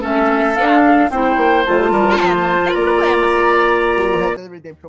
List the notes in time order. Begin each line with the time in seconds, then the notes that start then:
0.00 A3 C#4 A4 E5
0.55 D4 F5
1.10 C4 E4 C5 G5
1.36 A#3
1.65 A3 F4 A5
1.91 G3 A#4
2.19 F3 C5
2.72 A#3 D5 A#5